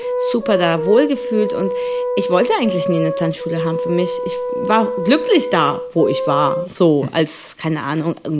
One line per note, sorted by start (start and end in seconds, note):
0.00 0.37 B4
0.39 0.74 C#5
0.74 1.11 A#4
1.13 2.60 B4
2.60 3.34 C#5
3.36 5.95 B4
5.95 6.68 C5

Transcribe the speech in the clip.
super da wohlgefühlt und ich wollte eigentlich nie eine Tanzschule haben für mich. Ich war glücklich da, wo ich war, so als, keine Ahnung,